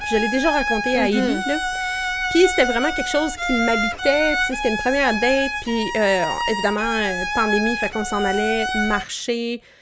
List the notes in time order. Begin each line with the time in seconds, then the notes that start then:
0.00 G#5
1.11 F#5
3.37 F5
3.98 F#5
4.51 G#5
5.66 A#5
6.77 G#5
7.92 F#5